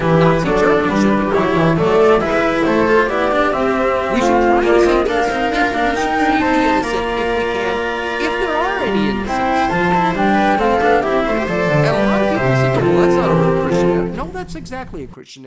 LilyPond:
<<
  \new Staff \with { instrumentName = "flute" } { \time 4/4 \tempo 4 = 136 b'4 d''4 b'4 cis''4 | d''4 e''4 c''4 d''4 | e''4. f''4 d''8 dis''8 f''8~ | f''4. g''4 a''4 ais''8~ |
ais''1~ | ais''4 g''4 a''4 g''4 | f''4 e''4 d''2 | e''4 a'4 ais'4 a'4 | }
  \new Staff \with { instrumentName = "viola" } { \time 4/4 g'4 a'4 g'2 | a'4 b'4 a'4 g'4~ | g'4. f'2 ais'8~ | ais'2~ ais'8 c''4 d''8~ |
d''1~ | d''4 c''2~ c''8 b'8 | a'4 g'8 c''4. b'4 | c''4 f'4 g'4 f'4 | }
  \new Staff \with { instrumentName = "cello" } { \time 4/4 e'4 d'2 e'4 | a4 e'4. f'8 e'8 d'8 | c'2~ c'8 ais8 c'8 d'8 | dis'8 f'8 d'8 dis'2 f'8~ |
f'1~ | f'4 e'4 f'8 e'8 d'4 | c'8 d'8 e'8. g'16 a'4 g'4~ | g'4 c'2. | }
  \new Staff \with { instrumentName = "double bass" } { \time 4/4 e4 fis4 g4 fis8 e8 | fis4 gis4 a4 b4 | c'4. a4 ais4. | c'8 d'8 ais8 dis'8 d'8 c'4 ais8~ |
ais1 | g4 c'4 f4 g4 | a8 b8 c'8 a8 f8 d8 g4 | c4 f4 e4 f4 | }
>>